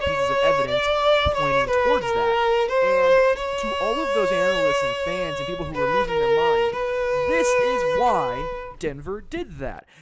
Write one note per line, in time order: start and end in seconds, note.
0.00 0.67 C#5
0.67 1.34 D5
1.34 1.67 C#5
1.67 2.01 B4
2.01 2.68 A#4
2.68 3.36 C5
3.36 5.72 C#5
5.74 6.07 B4
6.07 6.72 A#4
6.72 8.74 B4